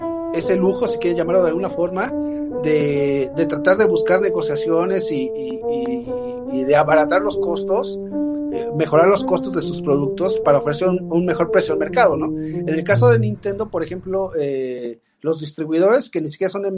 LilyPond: \new Staff \with { instrumentName = "tuba" } { \time 4/4 \tempo 4 = 144 e'4 b4 ais4 b4 | cis'4 d'4 b4 cis'4 | d'4 a2.~ | a4. ais4 b4 cis'8~ |
cis'8 d'4 g2 d'8~ | d'8 ais4 g8 c'4 f4 | g8 a8 ais4 f4 ais8 a8 | g8 f8 dis4 f4 ais,4 | }